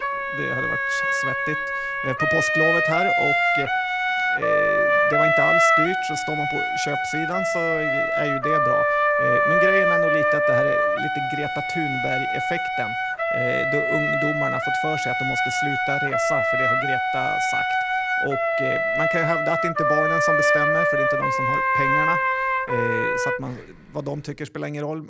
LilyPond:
\new Staff \with { instrumentName = "trumpet" } { \time 4/4 \tempo 4 = 82 cis''2. dis''4 | f''4 fis''4 d''4 e''4 | fis''2 e''4. d''8~ | d''2. fis''4~ |
fis''2 e''2 | fis''2 e''4 fis''4~ | fis''4 e''2 d''4~ | d''4 c''2 b'4 | }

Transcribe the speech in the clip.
det hade varit svettigt eh, på påsklovet här. Och, eh, det var inte alls dyrt, så står man på köpsidan så är ju det bra. Eh, men grejen är nog lite att det här är lite Greta Thunberg-effekten. Eh, då ungdomarna fått för sig att de måste sluta resa, för det har Greta sagt. Och eh, man kan ju hävda att det inte är barnen som bestämmer, för det är inte de som har pengarna. Eh, så att man, vad de tycker spelar ingen roll.